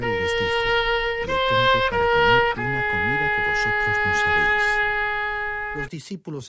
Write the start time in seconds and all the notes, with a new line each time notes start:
0.01 A#4
1.27 C5
1.91 A#4
2.56 G#4